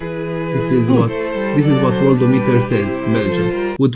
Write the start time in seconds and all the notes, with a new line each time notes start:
0.00 E3 E4 G#4 B4
1.06 A3 A4 C5
1.34 G3
1.59 F#3 D4 D5
1.89 C5
2.16 G3 G4 B4
2.69 C3 E4 C5
3.24 F3 F4 A4
3.51 G3 A#4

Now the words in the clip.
This is Oh. what this is what Worldometer says. Belgium with